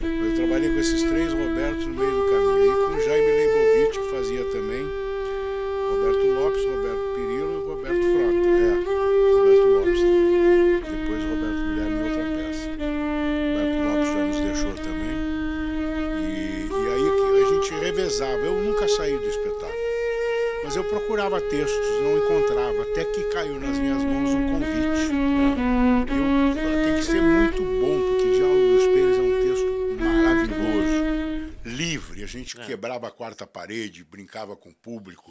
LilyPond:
\new Staff \with { instrumentName = "viola" } { \time 4/4 \tempo 4 = 61 e'2 g'4 a'4 | g'1 | f'4 g'4 f'4 dis'4~ | dis'4 d'2 dis'4~ |
dis'4 g'4 gis'2 | ais'4 gis'2. | cis'4 dis'8 cis'8 b8 cis'8 dis'8 e'8 | fis'2~ fis'8 e'8 dis'4 | }